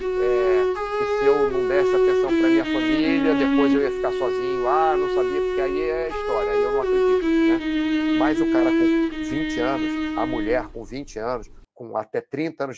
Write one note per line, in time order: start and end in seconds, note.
0.00 0.75 F#4
0.75 1.50 G#4
1.50 2.26 F#4
2.29 2.63 E4
2.63 3.01 D#4
3.02 3.78 C#4
3.79 6.07 F#4
6.10 6.82 G#4
6.82 7.20 F#4
7.22 7.59 E4
7.59 8.34 D#4
8.34 9.10 E4
9.11 10.63 D#4